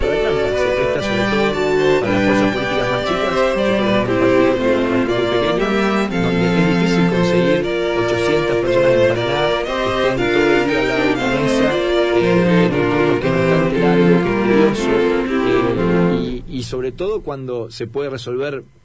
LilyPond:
<<
  \new Staff \with { instrumentName = "violin" } { \time 4/4 \tempo 4 = 118 d''2 g''4 a''4 | g''2 e''4 d''4 | c''2 d''4 e''4 | f''2 c''4 d''4~ |
d''4 c''4 d''4 dis''4 | f''4 g''4 f''8 dis''8 d''4 | c''4 ais'4 c''4 a'4 | ais'4 a'4 g'4 f'4 | }
  \new Staff \with { instrumentName = "violin" } { \time 4/4 a'4 b'4 d''4. c''8 | b'4 d''4. c''4 b'8 | g'4 f'2 g'4 | a'2. ais'4~ |
ais'4 c''4 ais'4 c''4 | ais'2 c''4. ais'8~ | ais'8 a'8 f'4 g'4 f'4~ | f'8 e'8 f'4 e'4 c'4 | }
  \new Staff \with { instrumentName = "viola" } { \time 4/4 fis'2 b'8 g'8 fis'4 | d'4 g'2. | e'4 c'4 ais2 | c'2 f'2~ |
f'2. g'4 | f'4 dis'8 d'8 c'4 f'4~ | f'8 dis'8 d'4 c'2 | ais4 c'4. ais8 a4 | }
  \new Staff \with { instrumentName = "cello" } { \time 4/4 d'8 cis'8 b8 a8 g4 d4 | g4 b4 c'4 g4 | c'4 a4 ais4 g4 | f2. ais4~ |
ais4 a4 ais4 c'4 | d'4 dis'4 a4 ais4 | f4 ais,4 e4 f4 | g4 a8 ais8 c'8 c8 f4 | }
>>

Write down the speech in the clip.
para la trampa, se presta sobre todo para las fuerzas políticas más chicas. Nosotros venimos de un partido que arrancó muy pequeño, donde es difícil conseguir 800 personas en Paraná que estén todo el día al lado de una mesa, eh, en un turno que es bastante largo, que es tedioso, eh, y, sobre todo cuando se puede resolver